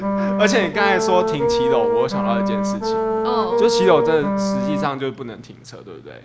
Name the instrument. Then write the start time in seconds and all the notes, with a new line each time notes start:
bassoon
0.00 G3
0.73 A3
1.38 A#3
2.09 G3
2.79 A3
3.48 A#3
4.21 G3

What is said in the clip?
而且你刚才说停骑楼，我有想到一件事情，哦，就骑楼真的实际上就不能停车，对不对？